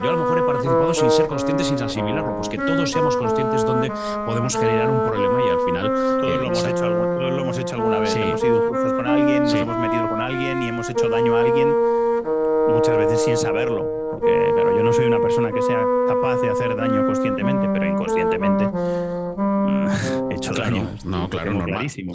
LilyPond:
\new Staff \with { instrumentName = "bassoon" } { \time 4/4 \tempo 4 = 93 b4 e8 dis8 cis4 gis,4 | cis'8 b8 a4 gis4 a4 | b4 c'4 f2 | a4 ais8 c'8 d'4 e'4 |
f'4 ais2 dis4~ | dis2 ais2 | b2 c'4 g4 | a8 g8 f4 g4 c4 | }